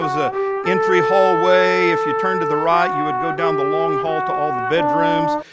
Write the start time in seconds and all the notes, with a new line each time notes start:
0.00 F#4
0.33 G4
0.64 A4
2.71 F#4
3.38 G4
4.06 F#4
4.75 D4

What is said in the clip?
was a entry hallway. If you turned to the right, you would go down the long hall to all the bedrooms.